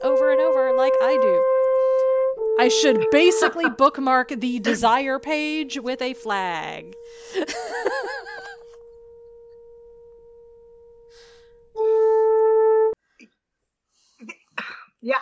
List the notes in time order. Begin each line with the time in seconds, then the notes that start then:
0.00 C5
2.37 A4
3.54 A#4
11.75 A4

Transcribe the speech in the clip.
over and over, like I do. I should basically bookmark the desire page with a flag. Yeah,